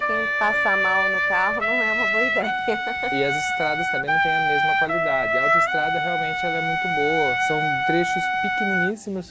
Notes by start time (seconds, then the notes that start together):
0.00 D5
1.60 E5
2.42 F#5
4.07 G5
4.88 E5
5.67 F#5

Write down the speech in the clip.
quem passa mal no carro, não é uma boa ideia. E as estradas também não têm a mesma qualidade. A autoestrada realmente ela é muito boa. São trechos pequeniníssimos